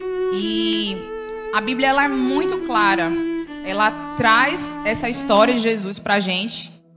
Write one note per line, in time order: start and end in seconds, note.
0.00 0.41 F#4
0.41 0.84 E4
0.86 1.94 A4
2.00 2.20 G4
2.20 2.59 F#4
2.59 3.46 E4
3.47 5.10 D4
5.13 5.55 C#4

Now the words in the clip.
E a Bíblia ela é muito clara. Ela traz essa história de Jesus para a gente